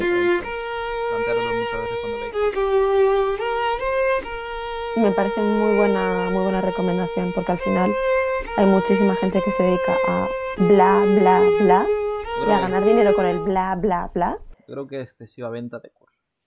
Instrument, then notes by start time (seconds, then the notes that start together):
violin
0.00 F4
0.43 A#4
2.31 G#4
2.54 G4
3.38 A#4
3.79 C5
4.23 A#4
7.59 C5
8.46 A#4
9.33 C5
10.56 G#4
12.24 A#4
12.68 G#4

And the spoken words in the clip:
Eh, pues plantearlo muchas veces cuando veis cursos. Me parece muy buena, muy buena recomendación, porque al final hay muchísima gente que se dedica a bla, bla, bla, y a ganar dinero con el bla, bla, bla. creo que excesiva venta de cursos.